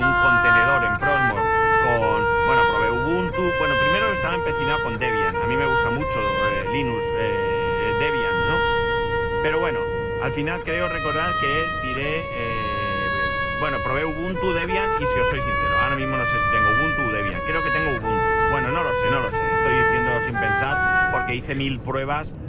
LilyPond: \new Staff \with { instrumentName = "oboe" } { \time 4/4 \tempo 4 = 90 f'4. g'8 a'4 ais'4~ | ais'4 c''4. ais'4 a'8 | ais'4 c''4 ais'2~ | ais'1 |
dis''2 cis''2~ | cis''4. b'8 a'8 b'8 cis''4 | d''2 cis''4 a'4 | b'4 a'4. g'8 fis'4 | }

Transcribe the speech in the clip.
un contenedor en Prosmos con, bueno, probé Ubuntu, bueno, primero estaba empecinado con Debian, a mí me gusta mucho eh, Linux, eh, Debian, ¿no? Pero bueno, al final creo recordar que tiré, eh, bueno, probé Ubuntu, Debian y si os soy sincero, ahora mismo no sé si tengo Ubuntu o Debian, creo que tengo Ubuntu. Bueno, no lo sé, no lo sé, estoy diciendo sin pensar porque hice mil pruebas